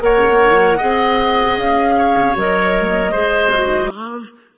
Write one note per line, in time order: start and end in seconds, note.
0.00 0.78 A#3
0.00 0.78 A#4
0.00 0.77 C#5
0.00 1.58 F#5
0.77 1.57 C4
0.77 2.35 G#4
0.77 1.94 D#5
1.57 2.35 C#4
1.57 2.36 F5
1.98 3.11 C#5
2.36 3.14 F#3
2.36 3.13 A#4
2.36 3.90 D#5
3.11 3.90 G#3
3.11 3.52 G#4
3.11 3.89 C5
3.53 3.90 F#4